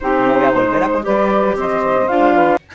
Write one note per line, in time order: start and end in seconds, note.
0.00 0.54 C4
0.00 1.02 D#4
0.00 0.52 G4
0.00 1.04 C5
0.52 1.06 G#3
0.52 1.04 C5
1.02 1.55 G3
1.02 2.06 G4
1.02 1.57 B4
1.02 1.56 D5
1.55 2.07 C4
1.55 2.35 C5
1.55 2.08 D#5
2.08 2.57 D4
2.08 2.57 F4
2.08 2.57 F5
2.35 2.57 B4